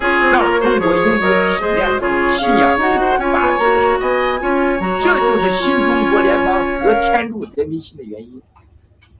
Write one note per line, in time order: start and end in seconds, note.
0.00 0.20 C#4
0.00 0.61 F4
0.00 0.39 G#4
0.00 1.19 C#5
0.20 0.38 C4
0.38 0.78 A#3
0.38 0.60 A#4
0.60 0.79 F#4
0.60 0.80 C5
0.78 1.18 F3
0.78 1.19 G#4
0.78 1.61 C#5
1.19 1.60 F#3
1.19 1.59 A#4
1.19 1.99 D#5
1.59 2.00 G#3
1.59 1.79 G#4
1.59 2.01 C5
1.82 1.99 F#4
1.99 2.40 C#3
1.99 2.39 F4
1.99 2.41 G#4
1.99 2.37 C#5
2.37 2.77 C#4
2.37 2.79 G#4
2.37 3.00 C#5
2.37 2.77 F5
2.77 3.17 D#4
2.77 3.19 F#4
2.77 3.20 F#5
3.00 3.19 C5
3.18 3.38 C#4
3.18 3.59 F4
3.18 3.99 C#5
3.18 3.58 G#5
3.40 3.58 B3
3.58 3.98 A#3
3.58 4.39 F#4
3.58 3.98 A#5
3.99 4.41 B3
3.99 4.39 D#5
3.99 4.80 G#5
4.39 4.80 C#4
4.39 4.79 F4
4.39 7.18 C#5
4.79 5.00 F#3
4.79 5.58 F#4
4.79 5.60 A#5
5.00 5.19 G#3
5.19 5.39 A#3
5.41 5.61 F#3
5.58 7.18 C#4
5.58 6.78 F4
5.58 6.80 G#5
6.80 7.18 A#4
6.80 7.18 F5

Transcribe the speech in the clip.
让中国拥有体面的信仰自由的法治的生活。这就是新中国联邦得天助人民心的原因。